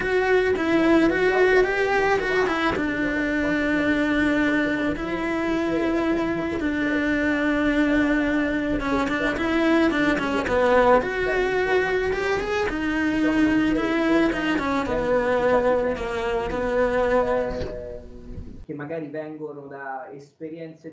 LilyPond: \new Staff \with { instrumentName = "cello" } { \time 4/4 \tempo 4 = 109 fis'4 e'4 fis'4 g'4 | fis'8 e'8 d'2.~ | d'4 e'2. | d'1 |
cis'8 d'8 e'4 d'8 cis'8 b4 | fis'2 g'8 gis'8 dis'4~ | dis'4 e'4 dis'8 cis'8 b4~ | b4 ais4 b2 | }